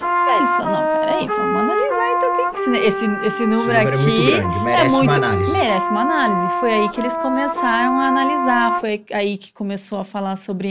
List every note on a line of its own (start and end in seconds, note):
0.01 0.63 F4
0.63 1.26 D#4
1.27 1.90 G#4
1.90 2.53 F4
2.54 4.42 G4
4.42 5.05 F4
5.05 5.67 G4
5.67 6.93 F4
6.94 7.56 E4
7.56 8.82 F4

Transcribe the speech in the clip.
Aí eles falaram, não, peraí, vamos analisar então o que, que esse, esse, esse número número é aqui... muito grande, merece uma análise. Merece uma análise. Foi aí que eles começaram a analisar, foi aí que começou a falar sobre a